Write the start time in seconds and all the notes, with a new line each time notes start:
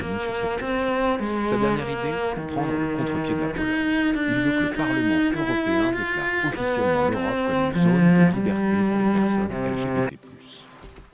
0.00 A#3
0.60 C4
1.19 G#3
1.78 A#3
2.36 D#3
3.57 D#4
4.14 D4
4.74 D#4
5.34 E4
5.93 F4
6.55 B3
7.13 C4
7.73 F3
8.32 G3
9.50 C3